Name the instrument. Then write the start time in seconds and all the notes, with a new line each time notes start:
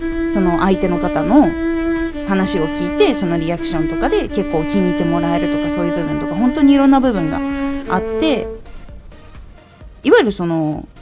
viola
0.00 E4
0.70 D4
1.42 E4
2.12 D4
3.58 E4
4.28 D4
7.13 C#4
7.86 A3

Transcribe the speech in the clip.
その相手の方の話を聞いてそのリアクションとかで結構気に入ってもらえるとかそういう部分とか本当にいろんな部分があっていわゆるその